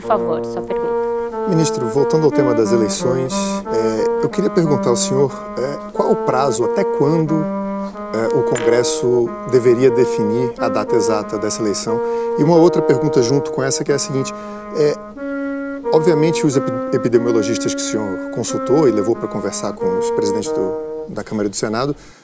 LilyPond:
\new Staff \with { instrumentName = "bassoon" } { \time 4/4 \tempo 4 = 91 ais,4 ais4 a4 ais8 d'8 | g8 f8 g8 a8 ais8 gis8 g4 | gis4 a4 ais4 g4 | gis8 ais8 dis4 gis4 ais4 |
c'8 ais8 gis4 ais4 dis4~ | dis4 gis2 cis'4 | ais4 c'4 cis'2 | c'4 gis4 ais4 dis4 | }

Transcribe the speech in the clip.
favor, sua pergunta. Ministro, voltando ao tema das eleições, é, eu queria perguntar ao senhor é, qual o prazo, até quando é, o Congresso deveria definir a data exata dessa eleição? E uma outra pergunta junto com essa, que é a seguinte: obviamente, os epidemiologistas que o senhor consultou e levou para conversar com os presidentes do, da Câmara e do Senado